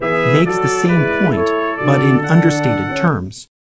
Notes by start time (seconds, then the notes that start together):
0.00 E3 B3 G#4 E5
0.44 F#3 F#4 A4 D5
0.88 G#3 E4 B4
1.31 A3 A4 C#5
1.76 D3 F#4 D5
2.21 D4 F#5
2.66 D4
2.89 C#4